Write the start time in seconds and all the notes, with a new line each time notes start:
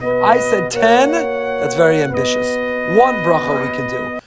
0.00 B3 F#4 B4 D#5
0.71 A#3 C#5 F#5
2.09 B3 B4 D#5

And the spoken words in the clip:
I said 10, that's very ambitious. One bracha we can do.